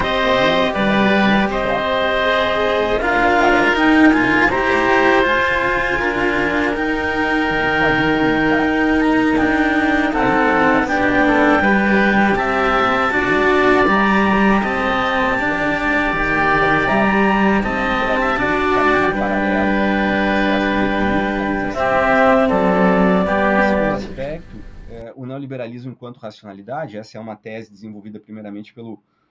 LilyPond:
<<
  \new Staff \with { instrumentName = "clarinet" } { \time 4/4 \tempo 4 = 80 dis''4 d''4 dis''2 | f''4 g''8 gis''8 ais''4 gis''4~ | gis''4 g''2. | ais''8 g''4 fis''4 g''4.~ |
g''8 a''2 ais''4 a''8~ | a''4. g''4 ais''4 a''8~ | a''4~ a''16 g''2~ g''8.~ | g''4 e''4 d''2 | }
  \new Staff \with { instrumentName = "oboe" } { \time 4/4 c''4 b'4 c''2 | ais'2 c''2 | ais'1~ | ais'4. a'4 g'8 a'8 b'8~ |
b'8 e''4 d''2 dis''8~ | dis''8 d''2. dis''8~ | dis''16 e''16 d''4 b'2~ b'8~ | b'4 g'4 a'4 g'4 | }
  \new Staff \with { instrumentName = "cello" } { \time 4/4 g'2. gis'4 | f'4 dis'8 f'8 g'4 f'4~ | f'4 dis'2.~ | dis'2~ dis'8 d'4 g'8~ |
g'4. fis'4 g'4.~ | g'1~ | g'8 fis'4 d'2~ d'8~ | d'4 c'2 b4 | }
  \new Staff \with { instrumentName = "cello" } { \time 4/4 c'4 g4 c'2 | d'4 dis'4 e'4 f'4 | d'4 dis'4 dis4. dis'8~ | dis'8 d'4 c'4 b4 g8~ |
g8 c'4 d'4 g4 c'8~ | c'8 d'4 dis4 g4 c'8~ | c'8 d'4 g2~ g8~ | g4 c'4 fis4 g4 | }
>>